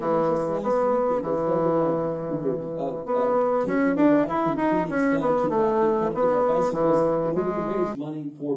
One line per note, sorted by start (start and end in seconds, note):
0.00 0.60 E3
0.62 1.22 B3
1.22 3.05 E3
3.05 3.66 B3
3.66 3.96 C#4
3.96 4.26 D4
4.29 4.56 E4
4.56 4.87 D#4
4.89 5.20 C#4
5.20 5.49 B3
5.49 6.10 A3
6.14 6.72 B3
6.72 7.33 E3
7.34 7.95 G#3